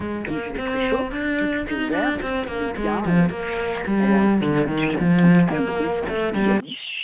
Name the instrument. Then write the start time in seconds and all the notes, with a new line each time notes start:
cello
0.00 G#3
0.27 A#3
0.57 C4
1.11 D4
1.68 D#4
1.92 D4
2.21 C4
2.47 A#3
2.76 G#3
3.05 F3
3.29 A#3
3.87 G3
4.41 D3
4.67 D#3
5.00 F3
5.48 A#3
6.08 A3
6.33 G3